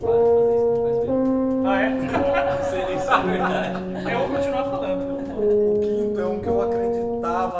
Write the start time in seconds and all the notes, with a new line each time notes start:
0.02 A#3
1.06 C4
2.16 C#4
3.21 F#3
4.28 C#4
5.35 G#3
6.45 A#3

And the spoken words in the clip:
para de fazer isso que não faz bem pro dedo. Ah, é? Não sei nem se é verdade. Eu vou continuar falando. O quinto é um que eu acreditava